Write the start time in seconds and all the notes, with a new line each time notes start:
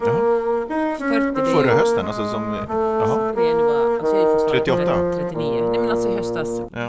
0.00 A#3
0.69 D#4
0.99 C#4
1.34 C4
1.68 A#3
2.00 G#3
2.67 A3
3.34 A#3
4.00 D#3
4.65 F3
5.33 A#2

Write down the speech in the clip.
Jaha. 40, det Förra ju, hösten, alltså som, jaha. jag nu var, alltså jag är ju fortfarande 38? 30 39. Nej men alltså höstas, Ja.